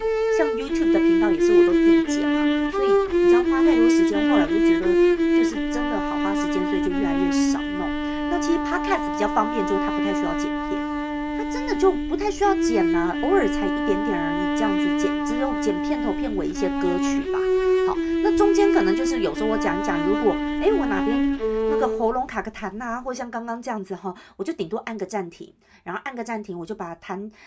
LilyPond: \new Staff \with { instrumentName = "viola" } { \time 4/4 \tempo 4 = 87 a'4 e'4 f'8 e'8 d'4 | g'8 f'8 e'4 d'8 e'8 f'8 e'8 | d'2 cis'4 d'4~ | d'1~ |
d'2 e'4 d'4~ | d'1 | cis'4 fis'4 e'2 | d'2 cis'4 a4 | }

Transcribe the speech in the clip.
像 YouTube 的频道也是我都自己剪嘛，所以你知道花太多时间，后来我就觉得 就是真的好花时间，所以就越来越少弄。那其实 Podcast 比较方便，就是它不太需要剪片。它真的就不太需要剪呐，偶尔才一点点而已，这样子剪，只有剪片头片尾一些歌曲吧。好，那中间可能就是有时候我讲讲，如果诶我哪边那个喉咙卡个痰呐，或像刚刚这样子哈，我就顶多按个暂停，然后按个暂停，我就把痰